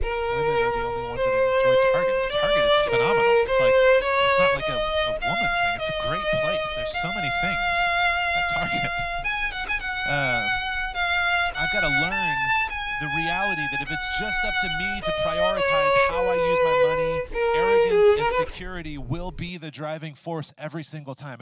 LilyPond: \new Staff \with { instrumentName = "violin" } { \time 4/4 \tempo 4 = 104 ais'2 c''2 | d''4 ais'4 c''4 cis''4 | dis''4 f''4 dis''2 | f''1 |
gis''8 fis''16 gis''16 fis''2 f''4 | fis''4 a''4 gis''2 | fis''2 dis''4 cis''4 | b'2 ais'4 gis'8 ais'16 b'16 | }